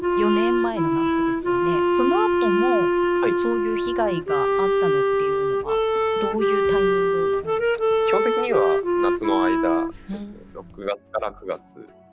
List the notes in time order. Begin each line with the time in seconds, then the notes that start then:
0.00 F4
0.73 E4
1.42 F4
4.26 G4
5.65 A4
6.37 G4
7.44 A4
7.59 A#4
7.78 A4
8.48 G4
8.82 F4
9.19 E4